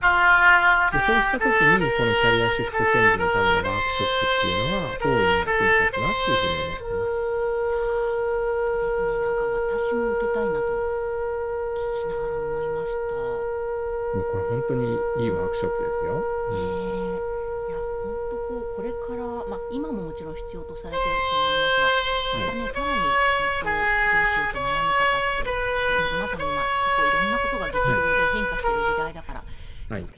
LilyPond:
\new Staff \with { instrumentName = "oboe" } { \time 4/4 \tempo 4 = 66 f'4 g'8 a'8 ais'4 a'8 ais'8 | c''4. ais'8 a'8 c''4 ais'8~ | ais'1~ | ais'1~ |
ais'1~ | ais'2. c''4~ | c''4 cis''4 gis'4 cis''4 | b'4 cis''4. b'4 ais'8 | }